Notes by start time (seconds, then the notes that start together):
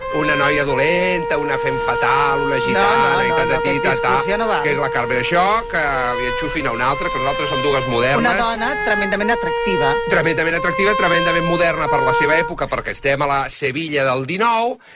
0.00 C5
0.67 A#4
5.92 B4
6.58 C5
8.55 G#4
9.20 A#4
10.54 C5
11.84 A#4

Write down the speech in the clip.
una noia dolenta, una fem fatal, una gitana, no, i no, ta, no, ta, aquest ta, ta, discurs ja no que és la Carmen. Això, que li enxufin a una altra, que nosaltres som dues modernes. Una dona tremendament atractiva. Tremendament atractiva, tremendament moderna per la seva època, perquè estem a la Sevilla del 19,